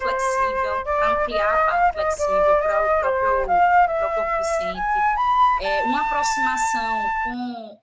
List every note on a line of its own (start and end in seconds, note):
0.00 0.85 C5
0.85 1.28 D5
1.30 1.71 D#5
1.71 1.92 F5
1.94 2.16 D#5
2.18 2.61 D5
2.61 3.02 D#5
3.02 3.46 C5
3.47 3.87 F5
3.87 4.73 E5
4.74 5.16 G#5
5.16 5.59 B5
5.63 7.34 A5